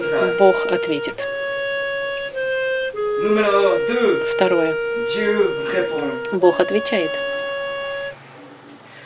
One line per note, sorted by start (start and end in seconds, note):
0.00 1.15 A#4
1.18 2.33 C#5
2.33 2.92 C5
2.93 3.48 G#4
3.48 6.39 A#4
6.40 8.15 C#5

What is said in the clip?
Бог ответит. Второе. Бог отвечает.